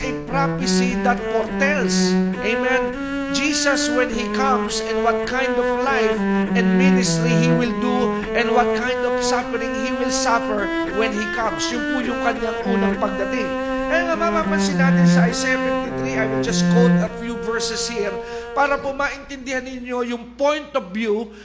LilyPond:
\new Staff \with { instrumentName = "cello" } { \time 4/4 \tempo 4 = 102 d8 e8 fis8 g8 a8 g8 fis4 | b4 cis'4 d'4 gis4 | a4 b4 a8 g8 fis4 | e4 gis4 a4 b4 |
c'2 e'8 c'8 f'8 e'8 | d'8 c'8 ais8 g8 c'2 | gis8 g8 f4 c'4 c4 | f4 ais2. | }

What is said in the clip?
a prophecy that foretells, amen, Jesus when He comes and what kind of life and ministry He will do and what kind of suffering He will suffer when He comes. Yung po yung kanyang unang pagdating. Kaya nga mapapansin natin sa Isaiah 53, I will just quote a few verses here para po maintindihan ninyo yung point of view